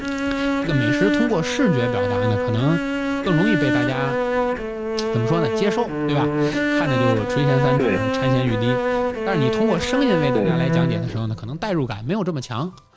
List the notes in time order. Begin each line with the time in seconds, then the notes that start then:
0.00 C#4
0.67 D4
1.30 B3
2.59 C#4
3.27 D4
3.90 B3
4.57 A3
5.88 D3
6.53 D4
6.84 C4
7.17 B3
7.80 C4
8.50 B3
9.15 A3
9.78 B3
10.43 E3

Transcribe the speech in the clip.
这个美食通过视觉表达呢，可能更容易被大家怎么说呢？接受，对吧？看着就垂涎三尺、馋涎欲滴。但是你通过声音为大家来讲解的时候呢，可能代入感没有这么强